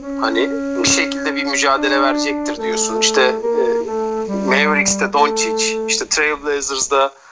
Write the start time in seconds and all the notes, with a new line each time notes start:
0.00 C#4
1.74 D4
2.57 A3
3.41 A#3
3.86 A3
4.26 G3
5.12 A3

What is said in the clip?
Hani bir şekilde bir mücadele verecektir diyorsun. İşte e, Mavericks'te Doncic, işte Trailblazers'da